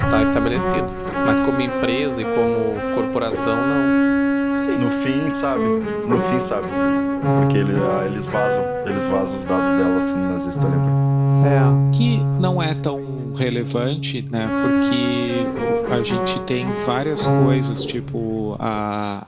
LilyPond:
\new Staff \with { instrumentName = "double bass" } { \time 4/4 \tempo 4 = 108 cis'4 fis4 cis'4 c'4 | ais4 c'4 cis'2~ | cis'2 a8 gis8 fis4 | cis'4 cis4 fis4 b4 |
c'4 cis'2 cis4~ | cis1~ | cis2 cis'4. c'8 | ais8 gis8 fis4 gis4 cis4 | }